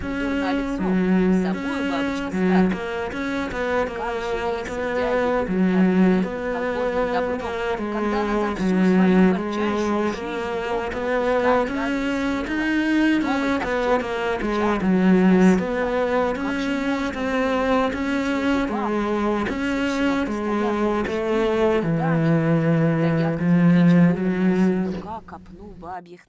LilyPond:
\new Staff \with { instrumentName = "cello" } { \time 4/4 \tempo 4 = 77 cis'4 fis4 cis'4 fis8 ais8 | cis'8 b8 ais4 b4 fis4 | b4. ais8 gis4 fis4 | gis4 ais4 b4 cis'4 |
dis'4 cis'8 b8 ais8 gis8 fis4 | b4 cis'4 c'4 cis'4 | gis4 cis'4 gis4 a4 | e2 f4 fis4 | }